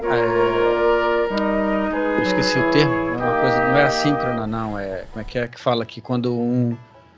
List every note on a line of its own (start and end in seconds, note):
0.00 1.26 A#3
0.00 1.28 F4
0.00 1.90 A#4
0.00 0.64 C#5
0.64 1.27 D5
1.29 1.89 G3
1.29 2.56 D#4
1.29 1.93 D#5
1.89 2.21 G#3
1.89 3.18 G#4
1.89 2.56 B4
2.23 2.52 F#3
2.52 3.15 E3
2.52 3.18 E4
2.52 3.17 C#5
3.17 4.47 D#3
3.17 4.44 A#3
3.17 4.45 G4
3.17 4.43 D#5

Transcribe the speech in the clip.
é, eu esqueci o termo, mas uma coisa não é assíncrona, não. É como é que é que fala que quando um,